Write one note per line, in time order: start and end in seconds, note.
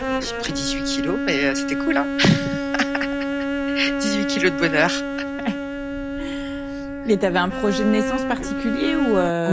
0.00 0.22 C4
0.24 0.46 A#3
0.47 7.50 C#4
7.50 8.38 C4
8.43 9.30 C#4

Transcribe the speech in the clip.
pris 18 kilos, mais c'était cool, hein 18 kilos de bonheur. Et tu avais un projet de naissance particulier ou euh...